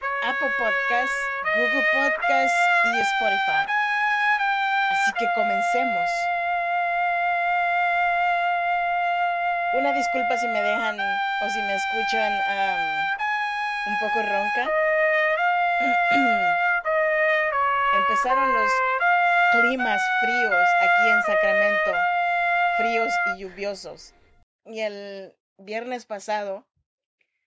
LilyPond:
\new Staff \with { instrumentName = "trumpet" } { \time 4/4 \tempo 4 = 82 cis''2 dis''4 f''4 | g''4 gis''4 g''4 f''4~ | f''1~ | f''2. g''4~ |
g''2 gis''2 | dis''4 f''2 dis''4 | cis''4 c''4 f''4 fis''4 | f''4 dis''4 f''2 | }